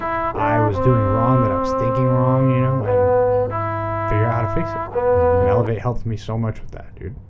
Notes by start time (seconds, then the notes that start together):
0.00 E4
0.38 D4
0.73 C4
2.84 B3
3.50 E4
4.93 B3